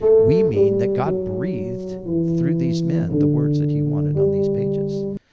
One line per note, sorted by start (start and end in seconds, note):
0.00 0.52 A3
0.55 1.03 G3
1.03 2.05 F#3
2.05 3.08 E3
3.11 4.14 D3
4.14 5.17 G3